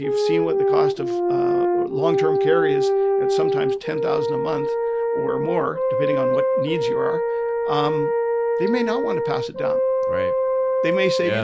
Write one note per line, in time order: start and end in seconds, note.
0.00 0.46 G#4
0.46 0.94 G4
0.97 1.89 F4
1.89 3.79 G4
3.83 5.73 A#4
5.73 6.66 C5
6.66 9.52 A#4
9.54 11.41 C5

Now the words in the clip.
you've seen what the cost of uh, long-term care is at sometimes ten thousand a month or more, depending on what needs you are, um, they may not want to pass it down Right. they may say, Yeah. you